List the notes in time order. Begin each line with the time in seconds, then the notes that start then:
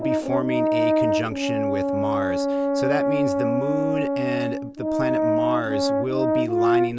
0.00 D#4
0.23 C#4
0.40 D#4
1.29 C#4
4.77 D#4
5.62 C#4
6.07 D#4
6.47 F4